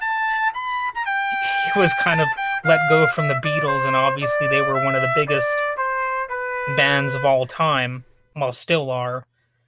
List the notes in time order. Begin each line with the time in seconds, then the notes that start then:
0.00 A5
0.54 B5
0.94 A#5
1.05 G5
2.10 A5
2.36 G5
2.63 F5
3.16 E5
3.43 D5
3.67 C5
4.21 D5
4.74 E5
5.27 D5
5.77 C5
6.29 B4